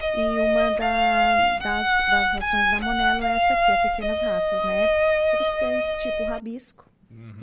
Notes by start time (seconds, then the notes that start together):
0.00 D#5
0.80 F5
1.60 F#5
2.40 G#5
2.82 F#5
3.21 F5
4.00 D#5